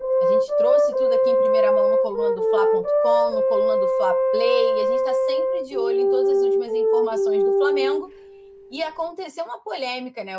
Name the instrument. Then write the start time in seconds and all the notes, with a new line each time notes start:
horn
0.00 C5
0.48 D5
0.92 C5
2.13 A#4
2.37 A4
2.84 D5
3.31 C5
5.71 G4
6.67 A4
7.11 G4